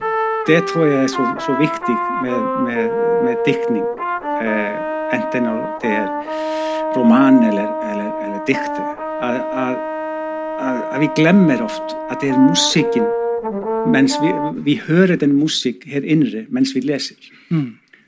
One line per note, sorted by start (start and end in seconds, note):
0.00 0.46 A4
0.46 1.13 G4
1.13 1.36 F4
1.36 1.81 E4
1.81 2.26 F4
2.28 2.72 C4
2.72 3.97 A#3
3.98 4.21 F4
4.22 4.44 D4
4.45 5.81 D#4
5.82 6.25 D4
6.25 8.51 D#4
8.51 8.96 D4
8.98 12.27 D#4
12.28 12.74 D4
12.75 13.42 A#3
13.42 13.50 A3
13.50 13.61 G3
13.63 14.08 A3
14.08 14.54 D4